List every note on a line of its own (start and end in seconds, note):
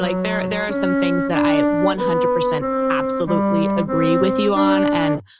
0.00 0.65 F#3
0.68 1.31 C#4
1.31 1.96 D4
1.97 2.59 B3
2.59 3.24 C4
3.26 3.87 G3
3.87 4.51 C4
4.53 5.18 D4